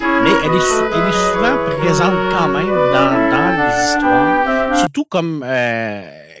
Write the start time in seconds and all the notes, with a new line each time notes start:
0.00 C#4 E4 G#4 C#5
0.21 A#4
0.42 B3 F#4 B4 D#5
0.69 A3
0.87 G#3 G#4 E5
1.12 F#3 D#5
1.33 E3 C#5
1.77 F#3 F#4 A#4
2.66 B3 B4 D5
2.89 C#4
3.10 E4 A4 E5
3.35 F#5
3.45 G5
3.54 D4 F#5
4.01 B3 G4 G5
4.43 C4 E5
4.67 D4 F5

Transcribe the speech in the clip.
Mais elle est, elle est souvent présente quand même dans, dans les histoires, surtout comme, euh,